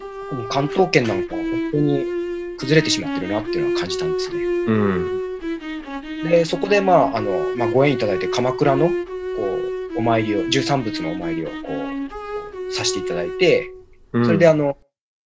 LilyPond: \new Staff \with { instrumentName = "viola" } { \time 4/4 \tempo 4 = 139 g'2~ g'8 f'8 e'4 | f'2 dis'4 cis'8 dis'8 | f'4 fis'4 f'4 fis'4~ | fis'8 e'8 dis'8 cis'8 dis'4 cis'4~ |
cis'8 fis'4 f'8 fis'2 | f'4 fis'2 e'4~ | e'4 dis'4 e'8 dis'8 cis'4 | gis'4 fis'2. | }